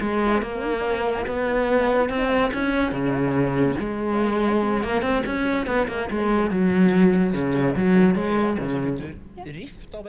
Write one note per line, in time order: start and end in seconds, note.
0.00 0.42 G#3
0.42 1.25 A#3
1.26 2.09 B3
2.09 2.51 C4
2.53 2.91 C#4
2.91 3.75 C#3
3.79 4.83 G#3
4.83 5.01 A#3
5.01 5.22 C4
5.25 5.66 C#4
5.66 5.87 B3
5.88 6.09 A#3
6.10 6.50 G#3
6.50 7.33 F#3
7.33 7.75 C#3
7.75 8.15 F#3
8.15 8.57 G#3
8.58 9.00 C#3